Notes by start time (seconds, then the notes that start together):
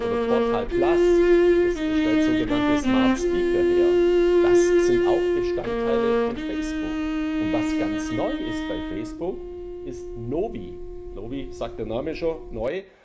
0.00 A#3
0.71 F4
1.75 D#4
2.49 D4
2.83 C4
3.16 F4
5.65 A#3
6.36 D#4
9.18 F4